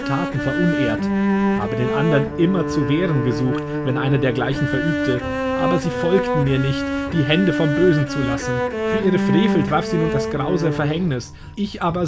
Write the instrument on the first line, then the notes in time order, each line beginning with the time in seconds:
cello
0.00 C#4
0.35 D4
0.98 G3
1.62 A3
2.26 D3
4.54 D4
5.19 C4
5.82 B3
6.47 C#4
7.12 D4
8.07 C#4
8.40 B3
8.71 A3
9.02 G3
9.70 A3
10.34 D3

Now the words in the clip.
Taten verunehrt, habe den anderen immer zu wehren gesucht, wenn einer dergleichen verübte, aber sie folgten mir nicht, die Hände vom Bösen zu lassen. Für ihre Frevel traf sie nun das grause Verhängnis. Ich aber